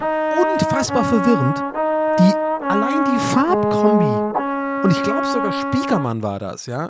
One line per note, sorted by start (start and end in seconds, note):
0.00 0.87 D#4
0.87 1.74 C#4
1.74 2.60 D#4
2.60 3.47 C#4
3.47 4.34 G#3
4.37 6.07 C#4